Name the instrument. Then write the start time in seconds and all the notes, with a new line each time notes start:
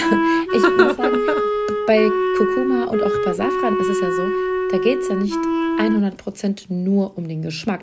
clarinet
0.00 E4
0.45 F#4
0.97 G#4
1.93 F#4
2.88 G#4
3.36 F#4
5.27 E4